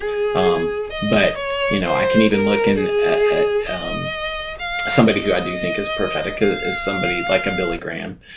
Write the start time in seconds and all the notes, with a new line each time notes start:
0.00 G#4
0.90 D#5
1.35 C#5
1.84 C5
2.30 A#4
2.75 G#4
3.65 D#5
4.58 F5
5.05 D#5
6.40 F5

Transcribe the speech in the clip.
Um, but you know, I can even look in at, at um, somebody who I do think is prophetic is somebody like a Billy Graham,